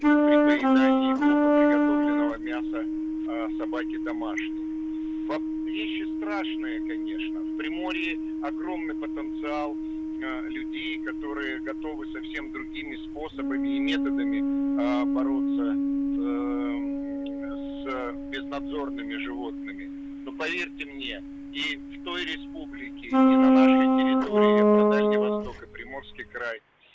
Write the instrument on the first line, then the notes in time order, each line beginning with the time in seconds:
saxophone
0.00 D4
0.60 C4
1.19 D4
2.31 D#4
13.28 C#4
23.09 C4
24.27 G#3